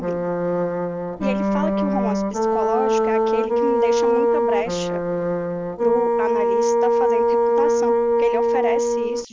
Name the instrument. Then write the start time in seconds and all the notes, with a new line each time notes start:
bassoon
0.00 F3
1.20 G3
2.32 A3
3.48 A#3
4.65 F3
5.77 A#3